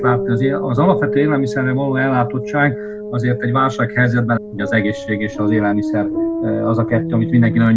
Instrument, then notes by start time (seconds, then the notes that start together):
tuba
0.00 G3
0.73 G#3
4.58 C#4
5.34 D#4
6.13 E4
6.89 E3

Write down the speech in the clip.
látni, az, az alapvető élelmiszerre való ellátottság azért egy válsághelyzetben hogy az egészség és az élelmiszer az a kettő, amit mindenki nagyon